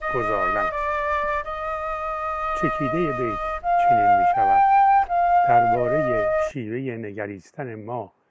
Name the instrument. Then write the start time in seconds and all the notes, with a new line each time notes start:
flute
0.00 D#5
0.71 D5
1.44 D#5
3.62 F5
4.32 G5
5.08 F5
5.76 D#5